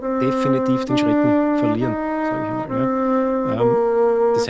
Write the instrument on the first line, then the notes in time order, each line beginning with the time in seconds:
bassoon
0.00 C4
0.87 D4
1.80 D#4
2.68 C4
3.57 A#3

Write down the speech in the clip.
definitiv den Schrecken verlieren, sage ich einmal. Ja. Ähm, das